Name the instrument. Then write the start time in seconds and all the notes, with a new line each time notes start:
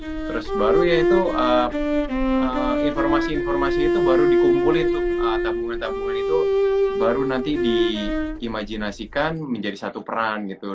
viola
0.00 D#4
0.46 G4
0.88 F4
1.25 D#4
1.72 D4
2.08 C4
2.53 D4
2.95 E4
3.33 F4
5.83 G4
7.54 F4
7.94 D#4